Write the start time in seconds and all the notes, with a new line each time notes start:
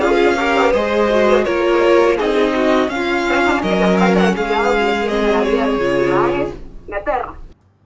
0.00 C#4 F4 G#4 F5
0.38 G4 A#4
0.72 G#3 G#4 C5 D#5
1.10 F#4
1.44 A#3 F4 A#4 C#5
2.17 C4 D#4 G#4 D#5
2.54 F#4
2.88 C#4 F5
2.95 F4
3.62 F#3 A#4 D#5
3.97 F5
4.17 F#5
4.36 G#3 G#4 F5
5.07 C4 D#5
5.42 C#5
5.78 C#3 F4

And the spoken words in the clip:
adultos mayores, y otros sectores vulnerables. Francamente, la falta de cuidado que le tienen a la vida de sus ciudadanos me aterra.